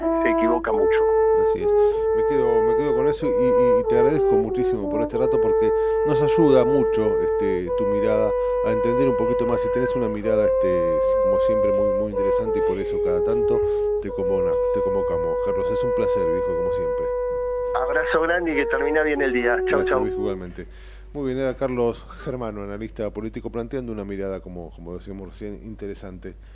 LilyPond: \new Staff \with { instrumentName = "horn" } { \time 4/4 \tempo 4 = 94 e'4 a'4. gis'8 a'4~ | a'4 b'4 a'8 g'8 fis'8 d'8 | a'1 | b'1 |
c''2. b'8 a'8 | gis'2 b'2~ | b'1~ | b'4 ais'4 fis'2 | }